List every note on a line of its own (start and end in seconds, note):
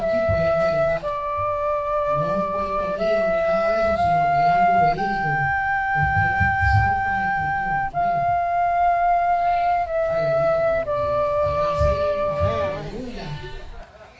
0.00 0.98 E5
1.01 2.98 D5
2.98 3.96 E5
3.96 4.94 F5
4.96 7.91 G5
7.92 9.86 F5
9.86 10.85 E5
10.85 12.81 D5